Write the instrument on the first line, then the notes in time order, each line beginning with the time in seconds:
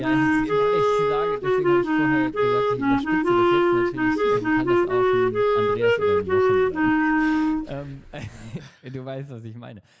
clarinet
0.00 D#4
0.46 G#4
1.41 F#4
1.62 F4
1.83 D#4
2.33 G#4
2.77 C#4
3.03 D#4
3.23 F4
3.93 D#4
4.16 G#4
4.40 D#4
4.64 F4
4.86 F#4
5.31 G#4
5.79 A#4
5.98 G#4
6.26 F#4
6.71 D#4